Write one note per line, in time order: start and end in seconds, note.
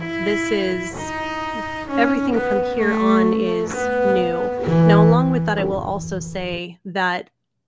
0.00 0.92 E4
0.97 1.88 D#4
1.88 2.34 C#4
2.35 2.79 B3
2.79 3.72 A3
3.72 4.64 B3
4.66 5.58 E3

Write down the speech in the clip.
this is everything from here on is new. Now along with that i will also say that